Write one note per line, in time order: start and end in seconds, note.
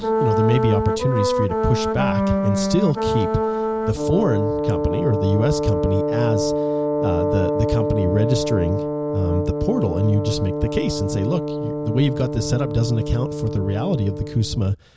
0.00 0.98 A3
0.98 1.47 B3
1.48 1.95 A3
1.95 2.94 G3
2.94 3.93 A3
3.93 14.75 D3